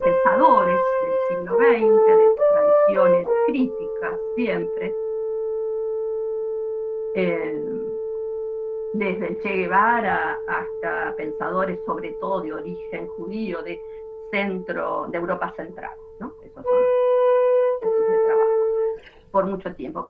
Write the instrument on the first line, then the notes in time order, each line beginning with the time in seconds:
horn
0.00 C5
1.50 A#4
1.78 A4
2.37 D5
2.95 C5
3.26 A#4
3.57 A4
16.64 B4
17.82 A4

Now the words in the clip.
pensadores del siglo XX, de tradiciones críticas siempre, desde el Che Guevara hasta pensadores sobre todo de origen judío, de centro, de Europa Central, ¿no? Esos son tesis de trabajo, por mucho tiempo.